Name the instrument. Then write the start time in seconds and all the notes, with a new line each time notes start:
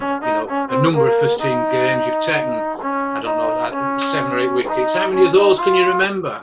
trombone
0.00 C#4
0.21 D#4
0.48 C#4
0.68 C4
0.93 A#3
1.39 D#4
2.81 C#4
3.24 D#4
3.71 C#4
4.68 D#4
5.12 C#4
5.35 D#4
5.57 F4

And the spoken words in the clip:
you know a number of first team games. You've taken I don't know uh, seven or eight wickets. How many of those can you remember?